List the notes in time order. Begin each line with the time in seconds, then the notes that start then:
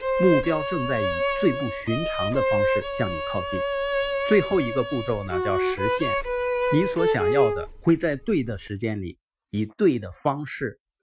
0.00 C5
0.43 C#5
1.87 D#5
2.34 C5
2.81 C#5
5.30 F#4
5.77 B4
6.00 C#5
6.24 B4
6.97 A4
7.18 G#4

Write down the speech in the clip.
目标正在以最不寻常的方式向你靠近。最后一个步骤呢，叫实现。你所想要的会在对的时间里，以对的方式